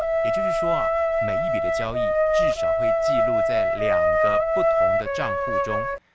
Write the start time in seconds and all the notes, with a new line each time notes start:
0.00 E5
1.91 D#5
2.54 E5
3.77 D#5
4.39 E5
5.04 C#5